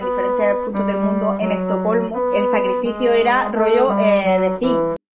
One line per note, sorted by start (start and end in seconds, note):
0.00 0.69 B3
0.73 1.40 G3
1.40 2.10 F#3
2.13 2.83 B3
2.83 3.53 G#3
3.53 3.87 A3
3.87 4.22 G3
4.24 4.59 F#3
4.62 4.96 E3